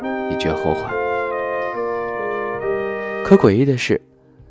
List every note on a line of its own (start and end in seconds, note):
0.00 0.43 C4
0.00 0.87 D#4
0.00 0.87 G4
0.00 0.88 G5
0.45 0.88 A#3
0.87 1.73 A3
0.87 2.61 F4
0.87 1.74 C5
0.87 1.31 F5
1.31 1.74 D#5
1.73 2.16 A#3
1.73 3.47 A#4
1.73 2.59 D5
2.16 2.60 G#3
2.59 3.48 G3
2.59 3.48 G4
2.59 3.46 D#5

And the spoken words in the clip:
以绝后患。可诡异的是，